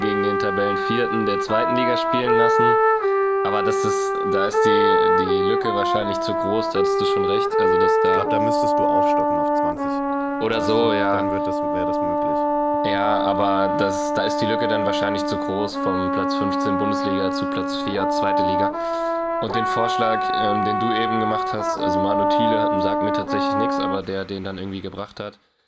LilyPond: \new Staff \with { instrumentName = "trombone" } { \time 4/4 \tempo 4 = 80 g'2 e'4 a'4 | g'2 a'4 g'8 f'8 | e'4 g'4 a'4 d'4~ | d'4 cis'4 d'2~ |
d'1~ | d'4 cis'2. | d'4 e'4 fis'2~ | fis'8. e'16 d'2 cis'4 | }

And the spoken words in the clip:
gegen den Tabellenvierten der zweiten Liga spielen lassen. Aber das ist, da ist die, die Lücke wahrscheinlich zu groß, da hast du schon recht. Also, dass da ich glaube, da müsstest du aufstocken auf 20. Oder weißt so, du? ja. Dann wird das, wäre das möglich. Ja, aber das, da ist die Lücke dann wahrscheinlich zu groß vom Platz 15 Bundesliga zu Platz 4 zweite Liga. Und den Vorschlag, ähm, den du eben gemacht hast, also Manu Thiele sagt mir tatsächlich nichts, aber der den dann irgendwie gebracht hat,